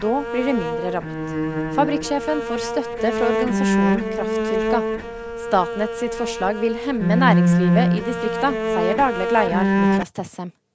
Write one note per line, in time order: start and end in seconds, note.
0.01 1.01 A#3
1.02 2.01 D#3
2.01 2.97 A#3
2.97 3.47 A3
3.48 3.98 G3
3.99 4.99 A3
5.00 7.00 A#3
7.00 7.98 F3
7.98 8.46 A#3
8.46 8.96 A3
9.01 9.50 A#3
9.50 10.00 G3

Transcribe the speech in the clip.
da blir det mindre rabatt. Fabrikksjefen får støtte fra organisasjonen Kraftfylka. Statnett sitt forslag vil hemme næringslivet i distrikta, sier daglig leder Niklas Tessem.